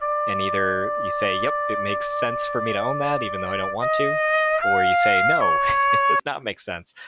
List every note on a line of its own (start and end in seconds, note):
0.00 3.79 D5
3.79 4.59 D#5
4.60 5.40 F5
5.40 6.20 C#5